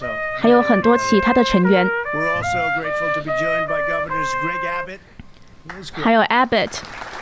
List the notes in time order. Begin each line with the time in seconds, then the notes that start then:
0.00 D#5
0.42 D5
0.83 C5
1.64 A#4
2.04 D5
2.41 F5
2.83 D5
3.27 D#5
3.67 D5
4.09 C5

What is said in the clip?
还有很多其他的成员. 还有 Abbott，